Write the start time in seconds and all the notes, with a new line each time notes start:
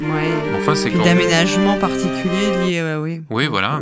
0.00 A#3 D4 F4 A#4
0.23 A3
0.42 G3 G4
0.65 D#4
0.89 F3 A4 C5
1.12 F4
1.34 G3 D4 G4 D5
1.78 C3 C4 D#5
2.25 C4 G4 C5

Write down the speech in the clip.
Ouais. Mais enfin c'est Puis quand même. d'aménagements particuliers liés euh, oui, Oui voilà.